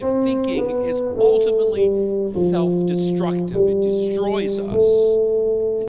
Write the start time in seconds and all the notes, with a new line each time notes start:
0.01 C4
0.56 B3
1.16 A3
1.75 G3
2.34 F3
3.53 G3
4.71 A3